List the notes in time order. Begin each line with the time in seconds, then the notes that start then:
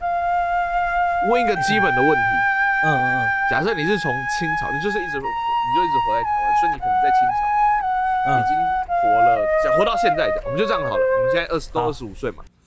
0.00 F5
1.54 G5
3.64 G#5
5.22 A#5
6.23 G#5
6.79 F#5
7.28 G#5
7.80 F#5
8.88 F5
9.36 D#5
9.90 F5
10.14 D#5
10.43 C#5
10.92 C5